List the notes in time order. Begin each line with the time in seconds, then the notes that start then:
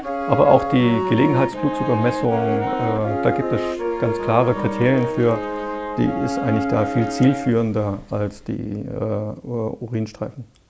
0.00 C#4 G#4 C#5 F5
0.77 F#3 F#4 A#5
1.13 F4
1.51 G#3 D#4 C5 G#5
2.23 A#3 C#4 A#4 F#5
2.60 C4 D#4
3.01 C#4 F4 G#4 F5
3.39 C4 D#5
3.76 A#3 A#4 C#5
4.17 G#3
4.50 G3 D#4
4.88 D#3
5.24 G#3 G#4 C5
6.04 C#4 F5
6.77 D#4